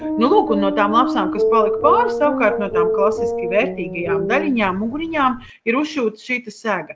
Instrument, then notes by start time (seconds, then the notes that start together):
tuba
0.00 D#4
0.47 D4
0.89 D#4
1.35 A3
1.81 A#3
2.24 C4
2.47 A#3
2.71 A3
3.16 A#3
3.60 F#3
4.05 G3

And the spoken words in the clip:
Nu, lūk, un no tām lapsām, kas palika pāri, savukārt no tām klasiski vērtīgajām daļiņām, muguriņām, ir uzšūta šī sega.